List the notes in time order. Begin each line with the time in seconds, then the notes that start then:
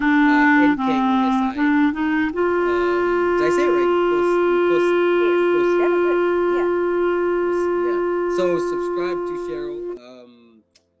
0.00 D4
0.76 C4
1.55 D4
1.92 D#4
2.33 F4